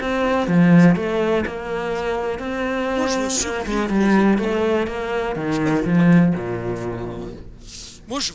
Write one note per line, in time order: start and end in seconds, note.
0.00 0.47 C4
0.47 0.96 F3
0.96 1.44 A3
1.46 2.39 A#3
2.39 3.36 C4
3.41 3.65 A#3
3.66 3.89 G#3
3.89 4.38 G3
4.38 4.86 A3
4.87 5.35 A#3
5.35 5.84 D#3
5.84 6.33 F3
6.35 7.33 A#2